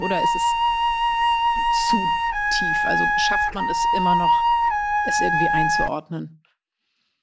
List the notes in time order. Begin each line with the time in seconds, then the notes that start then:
0.00 A#5
2.32 G#5
3.57 A#5
4.70 G#5